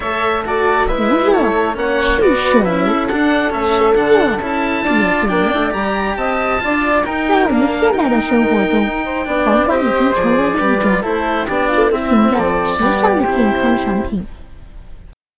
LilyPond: <<
  \new Staff \with { instrumentName = "oboe" } { \time 4/4 \tempo 4 = 136 e''4 d''4 e''4 cis''4 | fis''4 d''4 e''4 fis''4 | e''4 fis''4 a''2 | g''4 ais''4 a''2 |
g''4 f''4 g''2~ | g''2 dis''4 d''4~ | d''4 c''4 d''4 e''4 | d''2 c''2 | }
  \new Staff \with { instrumentName = "flute" } { \time 4/4 cis''4 a'4 b'4 a'4 | cis''4 b'4. a'4.~ | a'2. d''4~ | d''2 dis''4 d''4 |
ais'1~ | ais'8 c''8 d''4 c''2 | b'4 a'4 g'8 f'8 e'4 | a'4 g'2. | }
  \new Staff \with { instrumentName = "cello" } { \time 4/4 a'4 fis'4 e'2 | cis'4 fis'4 e'4 d'4 | cis'4 d'4 e'4 f'4 | d'4 g'2 f'4 |
dis'4 ais4 dis'2~ | dis'4 d'4 g'4 gis'4 | g'8 f'8 e'4 d'4 c'4~ | c'4 b4 e'2 | }
  \new Staff \with { instrumentName = "bassoon" } { \time 4/4 a2 gis4 a4 | ais4 b4 cis'4 d'4 | a4 d4 cis'4 d'4 | ais8 a8 g4 c'4 d'4 |
dis'4 d'4 dis'4 dis4 | dis'4 b4 c'4 f4 | g4 a4 b4 c'4 | f4 g4 c2 | }
>>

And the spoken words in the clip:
除热、去水、清热、解毒。在我们现代的生活中，黄瓜已经成为了一种新型的、时尚的健康产品。